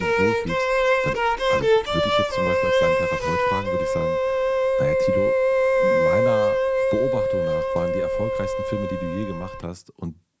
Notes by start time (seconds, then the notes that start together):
0.00 A#4
0.48 C5
1.14 A#4
1.38 C5
1.61 A4
1.85 D5
2.30 C5
3.20 B4
3.65 C5